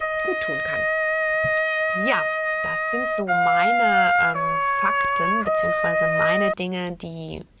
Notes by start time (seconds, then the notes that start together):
0.00 D#5
3.27 F5
4.34 C#5
5.44 D#5